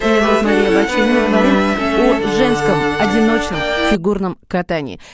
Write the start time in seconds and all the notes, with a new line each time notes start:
0.00 A3 A4 C5 E5
0.20 G4 B4
0.43 D4 F#4 A4 F#5
0.66 C#4 E4
0.87 B3 D4 B4
1.08 A3
1.30 G3 E5
1.75 A3 C#4 A4
2.19 D3 D4 F#5
3.10 D4
3.51 A#3 D5 G5
3.77 E4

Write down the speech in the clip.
Меня зовут Мария Баченина. Говорим о женском одиночном фигурном катании.